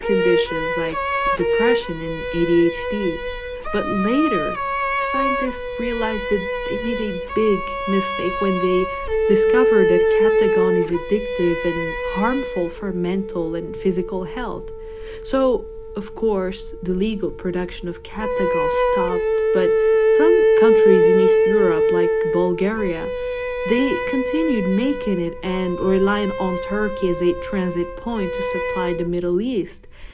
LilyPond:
\new Staff \with { instrumentName = "viola" } { \time 4/4 \tempo 4 = 66 ais'8 b'8 cis''8 ais'8 b'2 | dis''4 cis''4 b'2 | cis''2 a'2 | b'2 a'2~ |
a'1 | b'4 a'2.~ | a'4 b'2. | c''2. b'4 | }